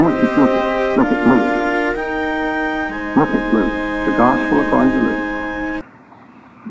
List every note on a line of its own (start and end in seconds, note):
0.00 0.97 C4
0.00 0.98 G4
0.00 0.98 C5
0.00 0.99 D#5
0.98 1.94 D4
0.98 1.95 F4
0.98 2.93 A#4
0.98 1.95 F5
1.94 2.89 D#4
1.94 5.81 D#4
1.94 2.90 G5
2.89 5.79 G#3
2.89 5.81 C5
2.89 5.80 G#5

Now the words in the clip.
want you to look at look at Luke. Look at Luke, the Gospel according to Luke.